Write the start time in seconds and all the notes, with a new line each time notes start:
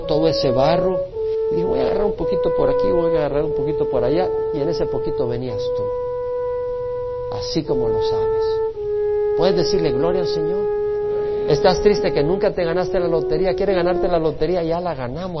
0.00 C#5
1.12 A4
2.17 B4
3.28 A4
5.46 B4
7.64 A4
8.73 G#4
12.58 F#4
13.67 F4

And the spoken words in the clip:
todo ese barro y dijo, voy a agarrar un poquito por aquí, voy a agarrar un poquito por allá, y en ese poquito venías tú, así como lo sabes. ¿Puedes decirle gloria al Señor? Estás triste que nunca te ganaste la lotería, quieres ganarte la lotería, ya la ganamos